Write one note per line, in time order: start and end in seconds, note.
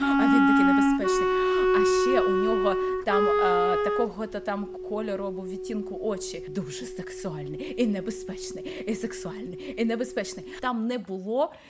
0.00 1.00 C#4
1.00 3.03 F#4
3.07 4.08 G#4
4.08 10.68 F#4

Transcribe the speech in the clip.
А він такий небезпечний. А ще у нього там е, такого то там кольору або відтінку очі дуже сексуальний і небезпечний небезпечний, і сексуальний, і небезпечний. Там не було